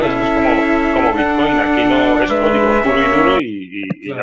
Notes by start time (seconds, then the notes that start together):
0.00 C#4 E4 A4 E5
1.13 D4 F#5
2.28 G#3 B4 E5
2.82 A#3 C#4 C#5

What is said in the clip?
ver, esto es como, como Bitcoin, aquí no es código puro y duro y, ya